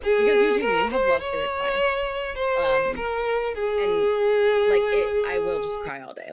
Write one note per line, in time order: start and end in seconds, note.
0.03 0.60 G#4
0.60 0.90 A#4
0.90 1.20 C5
1.20 2.35 C#5
2.35 2.94 C5
2.96 3.54 A#4
3.54 5.89 G#4